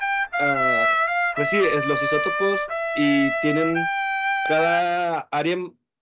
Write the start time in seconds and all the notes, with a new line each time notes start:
0.00 G5
0.32 F5
0.55 E5
1.07 F5
1.35 E5
1.62 D5
2.69 E5
3.75 G5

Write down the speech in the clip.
ah, pues sí, es los isótopos y tienen cada área,